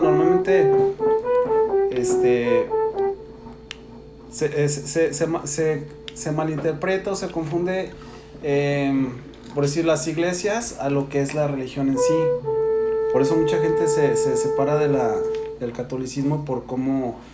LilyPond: \new Staff \with { instrumentName = "horn" } { \time 4/4 \tempo 4 = 123 fis'4 g'4 a'8 b'8 a'8 g'8 | fis'4 b'8 a'8 g'8 a'4.~ | a'1~ | a'1~ |
a'1~ | a'1~ | a'8 b'4 a'2~ a'8~ | a'1 | }